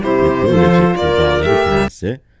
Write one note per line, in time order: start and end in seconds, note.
0.00 0.47 C3
0.00 0.47 E4
0.00 0.48 G4
0.00 0.96 C5
0.47 0.94 F3
0.47 1.42 F4
0.47 0.95 A4
0.96 1.42 A#3
0.96 1.88 A#4
0.96 1.42 D5
1.42 1.67 A3
1.42 1.88 G4
1.42 1.88 E5
1.68 1.88 G3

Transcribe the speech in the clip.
ve böylece kurbağaları prense,